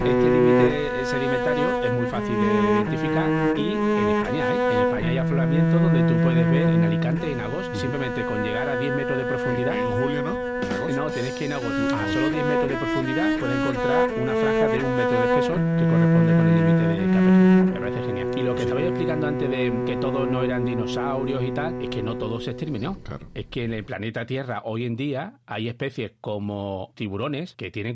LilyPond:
\new Staff \with { instrumentName = "cello" } { \time 4/4 \tempo 4 = 84 b,4 b2 gis4 | dis4 gis4 b4 e4~ | e2 b2~ | b1~ |
b16 cis'8 dis'8 b8 e'8 dis'8 cis'8 b8 a16~ | a8. b4 e2 fis16~ | fis8. b,2.~ b,16~ | b,1 | }